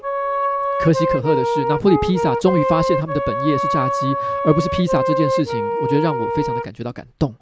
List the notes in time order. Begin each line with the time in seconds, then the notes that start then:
0.00 C#5
0.91 C5
1.20 A#4
1.81 G#4
2.12 A#4
2.43 C5
3.05 C#5
4.85 C5
5.44 A#4